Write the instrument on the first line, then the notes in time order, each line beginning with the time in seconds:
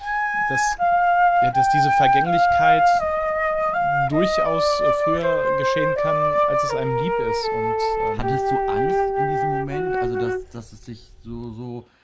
flute
0.00 G#5
0.78 F5
1.52 G5
2.26 F5
2.99 D#5
3.73 F5
4.11 D#5
4.45 D5
5.22 C5
5.96 D5
6.69 A#4
7.42 A4
8.21 G4
9.67 F#4